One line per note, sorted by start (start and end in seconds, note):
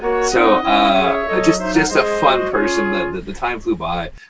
0.00 0.32 A#3
0.00 0.32 F#4
0.00 0.31 C#5
0.00 0.63 F#5
0.31 0.62 C4
0.31 0.61 D#4
0.31 0.93 D#5
0.61 1.26 C#4
0.61 0.92 E4
0.61 1.27 E5
0.93 1.26 G#4
0.93 1.56 C#5
1.26 1.90 F#3
1.26 1.57 A4
1.26 1.58 D#5
1.58 1.90 D#4
1.58 1.74 C5
1.58 1.74 E5
1.74 1.88 A#4
1.74 1.89 F#5
1.88 2.51 G#3
1.88 2.22 G#4
1.88 2.51 C5
1.88 2.51 D#5
2.22 2.54 F#4
2.51 3.14 C#3
2.51 3.18 F4
2.51 3.15 G#4
2.51 3.14 C#5